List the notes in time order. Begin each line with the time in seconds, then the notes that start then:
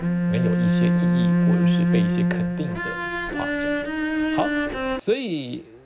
0.00 F3
2.75 F4
3.33 D4
3.85 D#4
4.41 D4
4.73 C4